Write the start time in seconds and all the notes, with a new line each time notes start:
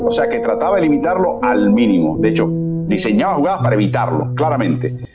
0.00 A#3
1.40 B3
2.15 E3
2.87 F#3
3.58 B2